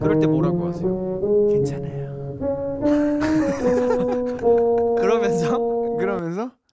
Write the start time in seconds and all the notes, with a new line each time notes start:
0.00 D#3
0.39 F3
0.82 F#3
1.21 G#3
1.61 C#3
2.40 C#4
2.81 D4
3.20 D#4
3.39 C#4
3.60 B3
4.41 A#3